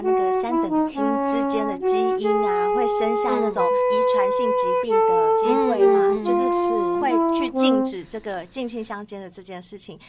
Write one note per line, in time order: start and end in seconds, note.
0.00 0.44 F#4
0.45 0.67 E4
0.67 0.89 D#4
0.91 1.78 C#4
1.78 2.20 F#4
2.20 3.52 G#4
3.55 4.86 B4
4.86 5.74 A4
5.74 6.18 G4
6.20 7.05 F4
7.05 7.49 E4
7.51 7.95 C4